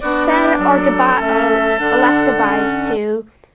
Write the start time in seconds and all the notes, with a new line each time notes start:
0.00 B3 D4 F#4 D5
0.27 G4
0.58 F#3 A4
1.16 A3 C#4 E5
1.78 D3 D4 F#5
2.37 C#4